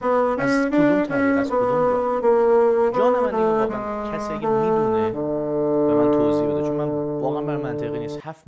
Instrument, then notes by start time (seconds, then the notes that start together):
bassoon
0.01 B3
0.37 C#4
0.70 D4
1.08 C#4
1.49 B3
2.22 A#3
2.91 B3
3.31 A3
3.68 G#3
4.41 A3
5.12 D3